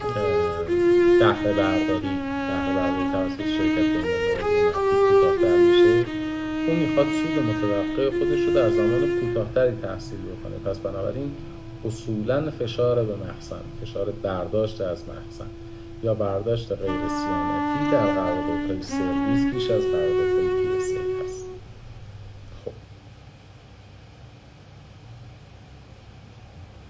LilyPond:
\new Staff \with { instrumentName = "viola" } { \time 4/4 \tempo 4 = 89 gis'4 f'4 dis'4 cis'4~ | cis'4 dis'4 ais'8 gis'8 g'4 | f'4 dis'2. | f'2 e'2~ |
e'1~ | e'1~ | e'4 d'2. | cis'4 fis'2. | }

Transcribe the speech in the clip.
بهره برداری بهره برداری توسط شرکت بین المللی نفتی کوتاهتر میشه اون می‌خواد سود متوقع خودش رو در زمان کوتاهتری تحصیل بکنه. پس بنابراین اصولا فشار به مخزن فشار برداشت از مخزن یا برداشت غیر صیانتی در قراردادهای سرویس بیش از قراردادهای PSA هست.